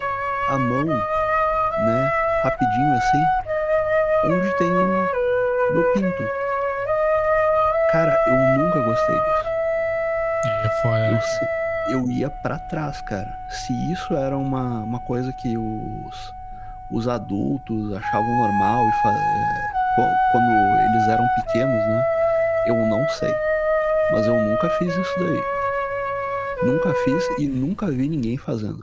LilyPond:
\new Staff \with { instrumentName = "flute" } { \time 4/4 \tempo 4 = 70 cis''4 dis''4 e''4 fis''4 | dis''4 cis''4 b'4 cis''4 | dis''4 e''4 dis''4 e''4~ | e''2 fis''2~ |
fis''1~ | fis''4 gis''2 fis''4~ | fis''4 e''2 dis''4~ | dis''4 cis''2 b'4 | }